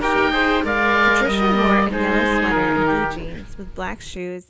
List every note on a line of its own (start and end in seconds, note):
0.00 0.63 D#4
0.00 0.32 G4
0.00 0.31 A#4
0.00 0.65 G5
0.32 0.63 G#4
0.32 0.64 C5
0.63 1.26 G#3
0.63 1.88 A#4
0.63 1.25 D5
0.63 1.28 F5
1.25 1.89 G3
1.25 1.87 D#5
1.25 1.57 D#5
1.57 1.88 D5
1.91 2.54 G#3
1.91 3.16 D#4
1.91 2.86 G#4
1.91 2.50 C5
2.50 3.17 D#3
2.50 3.12 A#4
2.86 3.17 G4